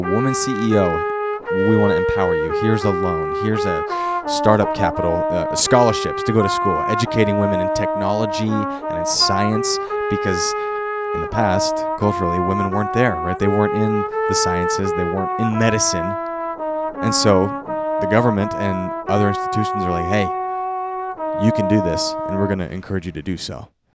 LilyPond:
\new Staff \with { instrumentName = "trombone" } { \time 4/4 \tempo 4 = 85 g'4 gis'4 ais'4. gis'8 | g'4 gis'8 f'8 d'8 dis'16 d'16 dis'4 | g'4 f'4 dis'2 | cis'8 dis'8 f'8 g'8 gis'2 |
dis'4 f'4 fis'4 gis'4 | a'4 gis'8 fis'8 e'4. dis'8 | cis'4 dis'4 e'4 fis'4~ | fis'2 dis'2 | }